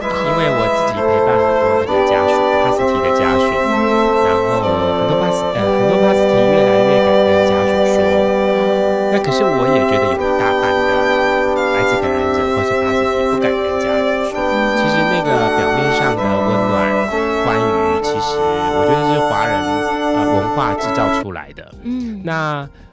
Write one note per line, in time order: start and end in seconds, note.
0.00 0.93 G#3
0.00 1.85 E4
0.00 0.93 B4
0.00 0.93 E5
0.94 1.86 A3
0.94 1.86 A4
0.94 1.86 C5
1.86 2.76 B3
1.86 2.78 D4
1.86 3.70 G4
1.86 2.78 D5
2.76 3.69 C4
2.76 5.55 C4
2.76 4.62 E5
3.69 4.62 A3
3.69 5.55 A4
4.62 5.56 F3
4.62 9.24 D5
5.56 9.25 G3
5.56 9.25 B3
5.56 15.24 G4
9.25 10.17 C4
9.25 10.16 C4
9.25 10.18 E5
10.16 12.00 B3
10.16 12.46 D4
10.16 11.56 G5
11.56 12.01 F5
12.00 14.30 C4
12.00 13.40 E5
12.46 14.30 C4
13.40 14.32 D5
14.30 15.23 B3
14.30 17.07 D4
14.30 15.24 G5
15.23 16.15 A3
15.23 16.14 F#4
15.23 16.16 F#5
16.14 17.10 G3
16.14 17.07 B4
16.14 18.02 E5
17.09 18.00 A3
17.09 18.02 C#4
17.09 21.23 A4
18.00 19.85 D3
18.00 20.78 D4
18.00 20.77 F#5
19.86 20.78 D4
20.77 21.23 C#4
20.77 21.23 E4
20.77 21.23 E5